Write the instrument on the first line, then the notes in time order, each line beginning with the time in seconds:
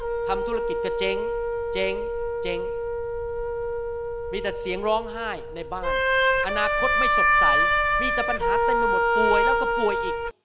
oboe
0.00 A#4
5.82 C5
6.48 D5
8.40 A#4